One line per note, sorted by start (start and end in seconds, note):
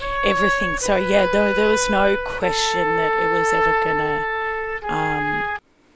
0.00 0.80 C#5
0.81 2.41 B4
2.41 4.81 A4
4.81 5.59 G#4